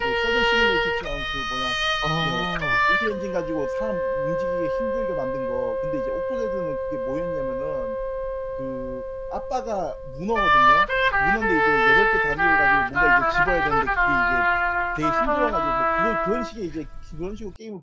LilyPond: \new Staff \with { instrumentName = "oboe" } { \time 4/4 \tempo 4 = 116 ais'2 dis''2~ | dis''4 d''4 c''2~ | c''1~ | c''1~ |
c''1 | d''4 c''8 g'8 a'2 | g'4 f'8 e'16 f'16 g'8 a'16 g'16 f'4~ | f'4 e'8 d'8 e'2 | }